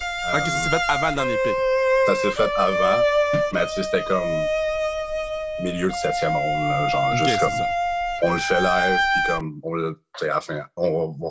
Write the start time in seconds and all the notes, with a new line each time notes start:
0.00 F5
1.17 C5
2.35 D5
3.54 D#5
5.88 F5
8.21 G5